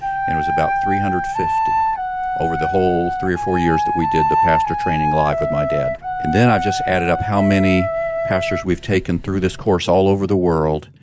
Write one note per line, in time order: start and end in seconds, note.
0.00 1.33 G5
1.33 1.95 A5
1.95 3.29 F#5
3.34 3.99 G#5
3.99 4.65 A5
4.65 5.30 G#5
5.30 5.96 E5
6.01 7.32 F#5
7.32 8.66 E5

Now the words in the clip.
and it was about 350 over the whole three or four years that we did the pastor training live with my dad. And then I've just added up how many pastors we've taken through this course all over the world.